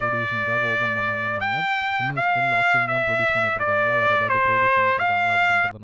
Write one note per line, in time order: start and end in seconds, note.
0.00 1.40 D5
1.40 2.12 G5
2.16 2.87 F5
2.87 3.58 E5
3.59 4.29 D5
4.29 4.98 C5
4.98 5.70 F5